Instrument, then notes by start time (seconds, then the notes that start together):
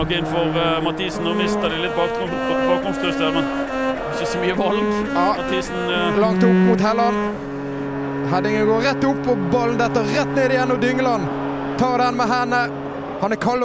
cello
0.01 D#3
1.13 G#3
1.70 A#3
2.28 C4
2.83 C#4
3.67 C4
3.98 A#3
4.54 G#3
5.06 C#4
5.36 C4
5.66 A#3
5.94 G#3
6.21 F#3
6.78 G#3
7.35 C#3